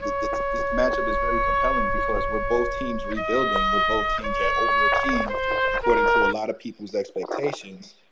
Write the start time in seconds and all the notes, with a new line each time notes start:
0.00 C#5
3.15 D#5
4.22 C#5
5.28 C5
5.82 A#4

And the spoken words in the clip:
th- th- this matchup is very compelling because we're both teams rebuilding. We're both teams that overachieved according to a lot of people's expectations,